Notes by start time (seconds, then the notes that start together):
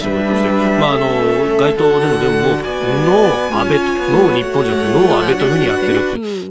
0.00 G3 D4 B4 E5
0.86 A3 C#4 A4
1.76 D3 F#4 F#5
2.63 B3 D5 G#5
3.52 C#4 F4 C#5
3.98 B3
4.40 A3 F#4 F#5
4.85 F4
5.28 D4 F#4
5.74 B4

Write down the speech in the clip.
えー、してこようとしてる。うん、まあ、あの、街頭でのデモも、はい、ノー安倍と、うん、ノー日本じゃなくて、ノー安倍というふうにやってるっていう。